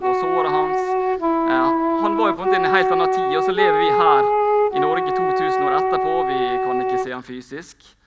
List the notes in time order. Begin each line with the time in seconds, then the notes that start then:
0.01 F#4
1.17 E4
2.39 F#4
3.54 G#4
4.69 F#4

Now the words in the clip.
på såret hans. Eh, han var jo på en måte i en helt annen tid, og så lever vi her i Norge 2000 år etterpå. Vi kan ikke se han fysisk.